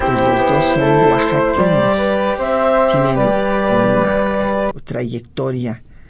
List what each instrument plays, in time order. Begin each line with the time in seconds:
0.00 bassoon C4, cello E4, flute G4, clarinet C5
0.36 bassoon B3
0.79 bassoon A3, flute A4
1.16 flute C5
1.55 bassoon G3, cello G4, clarinet D5
1.97 flute B4
2.37 bassoon C4, flute C5, clarinet E5
3.14 bassoon G3, flute B4, clarinet D5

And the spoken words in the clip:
pues los dos son oaxaqueños, tienen una eh, trayectoria